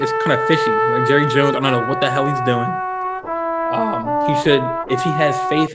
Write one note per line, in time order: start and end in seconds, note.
0.00 1.61 A4
1.61 3.24 F#4
3.26 4.04 E4
4.04 4.44 D4
4.46 4.87 E4
4.88 5.68 F#4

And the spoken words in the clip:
it's kind of fishy. Like Jerry Jones, I don't know what the hell he's doing. Um, he should, if he has faith